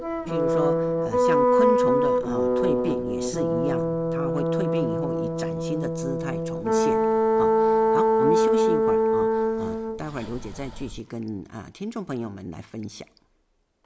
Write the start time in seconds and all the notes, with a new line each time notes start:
0.00 E4
0.26 E3
1.10 B3
2.22 B2
3.31 E3
6.63 A3